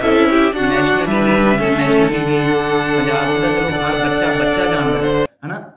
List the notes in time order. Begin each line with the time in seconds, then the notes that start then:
0.00 C#4 E4 A4 E5
0.30 G4
0.51 D4 F#4 F#5
1.06 G3 B4 E5
1.58 A3 C#4 A4
2.10 D3 D4 F#5
3.70 D4 A4 D5
4.76 D3
5.02 C5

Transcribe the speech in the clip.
ਨੈਸ਼ਨਲੀ ਵੀ ਇੰਟਰਨੈਸ਼ਨਲੀ ਵੀ ਪੰਜਾਬ 'ਚ ਤਾਂ ਚਲੋ ਹਰ ਬੱਚਾ ਬੱਚਾ ਜਾਣਦਾ ਹੈ ਹਨਾ?